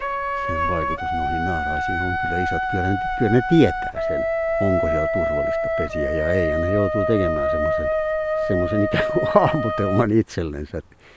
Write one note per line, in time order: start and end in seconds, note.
0.00 0.97 C#5
0.97 3.92 F#5
3.93 5.88 E5
5.88 10.06 D#5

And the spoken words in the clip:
sen vaikutus noihin naaraisiin on kyllä isot. Kyllä ne, kyllä ne tietää sen, onko siellä turvallista pesiä ja ei. Ja ne joutuu tekemään semmoisen semmoisen ikään kuin hahmotelman itsellensä, että